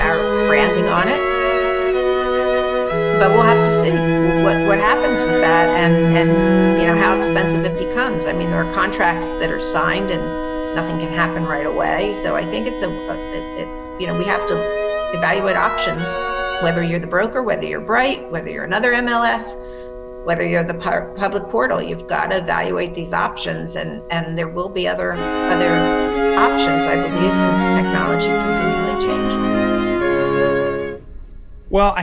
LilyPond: <<
  \new Staff \with { instrumentName = "violin" } { \time 4/4 \tempo 4 = 62 dis''4 e''4 dis''4 e''4 | gis''4 fis''4 gis''2 | fis''1~ | fis''2~ fis''8 dis''4. |
e''8 fis''4 dis''2~ dis''8~ | dis''1~ | dis''2 fis''4 f''4 | dis''8 f''16 fis''16 f''4 dis''4 cis''4 | }
  \new Staff \with { instrumentName = "violin" } { \time 4/4 b'4 cis''4 b'2~ | b'1~ | b'1~ | b'1~ |
b'8 cis''4 b'2~ b'8~ | b'1~ | b'2 gis'2 | ais'4 gis'8 fis'4 f'4. | }
  \new Staff \with { instrumentName = "viola" } { \time 4/4 gis'4 fis'2 gis'4 | e'4 dis'4 e'2 | dis'1~ | dis'2~ dis'8 gis'4 fis'8~ |
fis'1~ | fis'1~ | fis'2 dis'4 cis'4~ | cis'2 c'4 gis4 | }
  \new Staff \with { instrumentName = "cello" } { \time 4/4 gis4 ais4 b4 e4~ | e4 b4 e8 fis8 gis8 e8 | b1~ | b2.~ b8. ais16~ |
ais4. b2~ b8~ | b1~ | b2 c'4 cis'4 | fis4 gis4 gis,4 cis4 | }
>>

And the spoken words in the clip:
our branding on it. But we'll have to see what what happens with that, and and you know how expensive it becomes. I mean there are contracts that are signed and nothing can happen right away. So i think it's a, a it, it, you know we have to evaluate options whether you're the broker whether you're bright whether you're another mls whether you're the pu- public portal. You've got to evaluate these options and and there will be other other options i believe since technology continually changes well, I